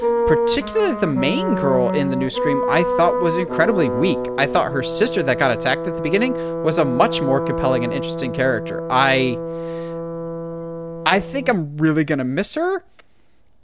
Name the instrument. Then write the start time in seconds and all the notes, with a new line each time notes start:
bassoon
0.00 A#3
0.59 G#3
1.14 F#3
2.33 B3
3.46 B2
4.62 E3